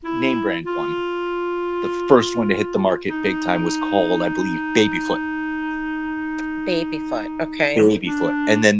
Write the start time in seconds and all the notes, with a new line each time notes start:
0.03 E4
0.63 F4
3.06 D#4
8.04 D4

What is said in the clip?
name brand one. The first one to hit the market big time was called, I believe, Babyfoot. baby foot. Okay. Babyfoot. And then